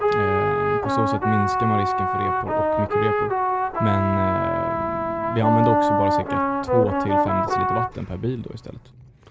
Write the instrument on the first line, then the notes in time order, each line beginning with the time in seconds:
trombone
0.00 G#4
0.83 C#4
1.21 F#4
2.47 D#4
2.90 G#4
3.29 F#4
3.75 E4
5.41 D4
6.25 C#4
6.66 B3
6.87 C#4
7.08 D4
7.27 E4
7.49 F#4